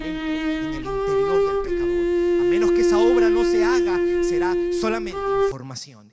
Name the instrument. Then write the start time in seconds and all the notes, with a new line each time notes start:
viola
0.00 D#4
0.84 G4
1.67 F4
5.11 G4